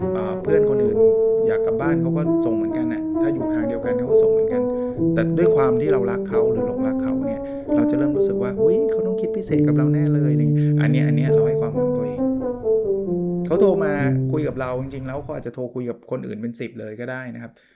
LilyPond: \new Staff \with { instrumentName = "tuba" } { \time 4/4 \tempo 4 = 133 fis4 gis4 a2 | e4 e'4 dis'4 e'8 dis'8 | cis'8 b8 a4 b4 e4 | a4 g4 a8 b8 c'4 |
cis'4 d'4 g4 a4~ | a4 d2.~ | d4 a4 b4 c'8 b8 | a8 g8 f4 g4 c4 | }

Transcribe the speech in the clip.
เพื่อนคนอื่นอยากกลับบ้านเขาก็ส่งเหมือนกันอะ่ะถ้าอยู่ทางเดียวกันเขาก็ส่งเหมือนกันแต่ด้วยความที่เรารักเขาหรือหลงรักเขาเนี่ยเราจะเริ่มรู้สึกว่าอุ้ยเขาต้องคิดพิเศษกับเราแน่เลยอะไรเงี้ยอันนี้อันนี้เราให้ความหวังตัวเองเขาโทรมา คุยกับเราจริงๆแล้วก็อาจจะโทรคุยกับคนอื่นเป็น 10 เลยก็ได้นะครับ